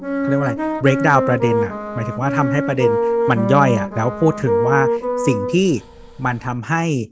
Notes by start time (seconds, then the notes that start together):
0.00 C#4
0.56 D#4
0.83 C#4
1.11 C4
1.39 A#3
1.68 G#3
2.20 C#4
2.79 A#3
3.34 G3
3.89 G#3
4.44 A#3
5.00 B3